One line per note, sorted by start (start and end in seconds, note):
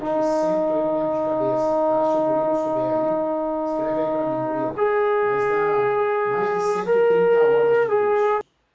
0.00 4.74 D#4
4.77 6.86 G#4
6.86 7.88 A#4
7.88 8.41 G#4